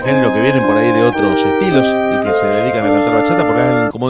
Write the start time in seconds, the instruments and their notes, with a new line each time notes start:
0.00 tuba C4, trombone D#4, horn C5, trumpet G#5
0.60 tuba D4, trombone F4
1.10 tuba D#4, trombone G4, horn A#4, trumpet G5
1.70 tuba C4, horn D#5
2.25 tuba A3, trombone C5, trumpet F5
2.81 tuba D4, trombone A4, horn D5